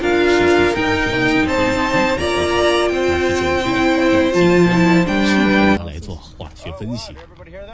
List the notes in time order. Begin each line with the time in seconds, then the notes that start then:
0.00 D4 F4 A#4 F5
0.72 D#4 G5
1.44 C4 C5 A5
2.17 A#3 F4 D5 A#5
2.88 C4 C5 G5
3.65 E4
4.32 F3 F4 A5
4.73 E4
5.05 G3 D4 G5
5.43 B4